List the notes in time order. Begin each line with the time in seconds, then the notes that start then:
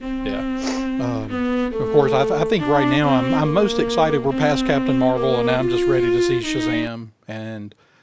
0.00 C4
1.29 B3
1.72 A3
2.59 D4
3.02 C4
3.42 A#3
4.30 C4
5.15 A#3
5.59 F4
6.43 D#4